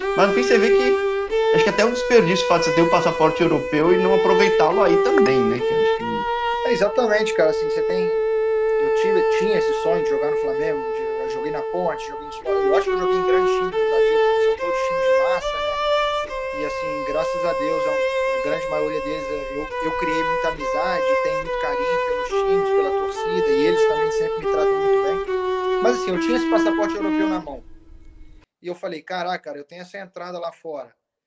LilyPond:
\new Staff \with { instrumentName = "violin" } { \time 4/4 \tempo 4 = 70 g'4. a'8 b'2~ | b'8 a'4 g'4 a'8 ais'4 | a'1~ | a'2~ a'8 g'8 fis'4 |
a'4 c''4 d''4 c''4~ | c''2. b'4 | c''4 b'4 g'4 a'4~ | a'8 g'4 fis'4 e'4 dis'8 | }